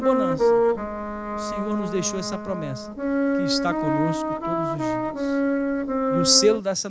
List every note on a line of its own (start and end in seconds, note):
0.00 0.37 C4
0.38 0.74 A#3
0.75 2.95 G#3
2.95 3.68 C#4
3.68 4.41 D#4
4.41 4.77 E4
4.77 5.13 D#4
5.13 5.86 C#4
5.86 6.59 C4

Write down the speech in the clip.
bonança. O Senhor nos deixou essa promessa, que está conosco todos os dias. E o selo dessa,